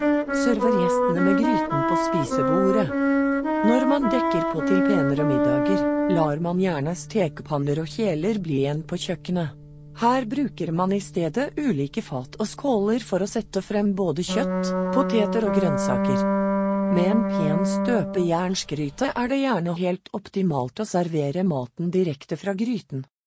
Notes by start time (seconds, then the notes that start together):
0.00 D4
0.26 C#4
0.58 B3
1.15 C#4
1.42 D#4
1.69 E4
2.29 C4
2.86 C#4
3.43 D#4
4.01 E4
4.56 C#4
5.16 D4
6.30 D3
14.27 F#3
15.44 G3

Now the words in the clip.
Server gjestene med gryten på spisebordet. Når man dekker på til penere middager, lar man gjerne stekepanner og kjeler bli igjen på kjøkkenet. Her bruker man i stedet ulike fat og skåler for å sette frem både kjøtt, poteter og grønnsaker. Med en pen støpejernsgryte er det gjerne helt optimalt å servere maten direkte fra gryten.